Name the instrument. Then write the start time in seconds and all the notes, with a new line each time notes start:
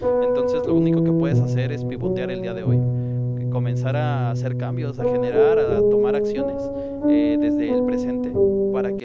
tuba
0.02 B3
0.67 E3
1.30 B2
2.02 F#3
2.65 B2
4.99 B3
5.34 A3
5.69 G#3
6.35 C#4
7.01 D4
7.67 B3
8.34 G3